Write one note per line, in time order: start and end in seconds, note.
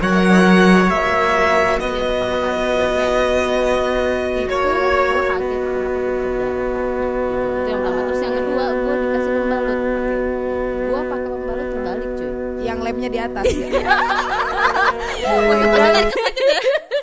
0.00 0.89 F#3
0.00 0.90 A#4
0.00 1.79 C#5
0.00 0.89 F#5
0.89 1.79 A#3
0.89 15.23 F#4
0.89 1.79 E5
1.79 4.48 B3
1.79 4.48 B4
1.79 4.48 D#5
4.48 5.38 A#3
4.48 5.37 C#5
5.37 14.32 B3
5.37 16.11 B4
5.37 15.22 D#5
14.32 15.22 A#3
15.23 16.11 G#3
15.23 16.11 G#4
15.23 16.11 E5